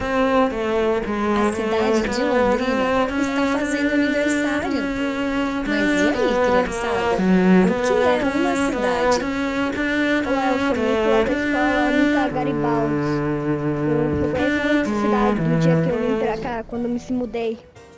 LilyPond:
\new Staff \with { instrumentName = "cello" } { \time 4/4 \tempo 4 = 117 c'4 a4 gis4 a4 | b4 c'4 cis'4 d'4~ | d'4 cis'2 d'4 | b4 ais4 fis4 b4 |
cis'4 b4 cis'4 d'4 | cis'4 a4 d'2 | d1 | d'4 gis4 e4 a4 | }